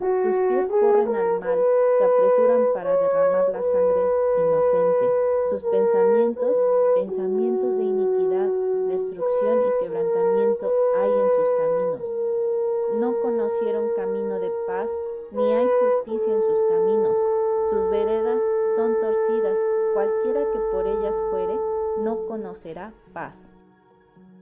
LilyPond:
\new Staff \with { instrumentName = "horn" } { \time 4/4 \tempo 4 = 85 fis'4 gis'8 ais'8 b'2 | cis''4 b'2. | ais'4 b'4 fis'2~ | fis'4 b'4 ais'4 b'4~ |
b'4 ais'2.~ | ais'4.~ ais'16 b'4 a'4~ a'16~ | a'1~ | a'1 | }